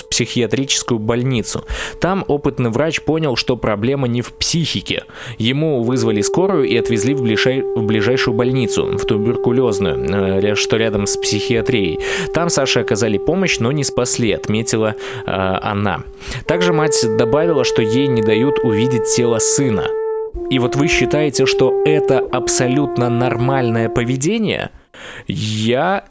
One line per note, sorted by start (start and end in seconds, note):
0.00 5.81 A4
5.82 16.46 G4
16.46 20.33 A4
20.34 21.31 F4
21.32 22.28 G4
22.29 24.22 F4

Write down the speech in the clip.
в психиатрическую больницу. Там опытный врач понял, что проблема не в психике. Ему вызвали скорую и отвезли в, ближай... в ближайшую больницу, в туберкулезную, э, что рядом с психиатрией. Там Саше оказали помощь, но не спасли, отметила э, она. Также мать добавила, что ей не дают увидеть тело сына. И вот вы считаете, что это абсолютно нормальное поведение? Я,